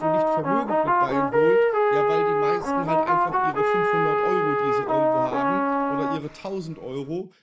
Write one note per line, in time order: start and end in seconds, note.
0.00 0.43 D#4
0.43 0.65 C#4
0.69 0.87 D#4
0.87 1.09 F4
1.10 1.32 C#4
1.32 1.73 A#4
1.73 2.61 G#4
2.64 2.86 C#4
2.86 3.07 D#4
3.07 3.29 F4
3.32 3.54 F#4
3.55 4.87 G#4
4.87 5.31 D#4
5.33 6.21 C#4